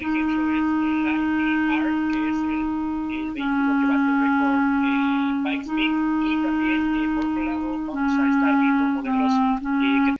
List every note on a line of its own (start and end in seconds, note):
0.00 3.36 D#4
3.36 5.62 C#4
5.65 7.91 D#4
7.92 9.03 C#4
9.03 9.59 C4
9.61 10.16 C#4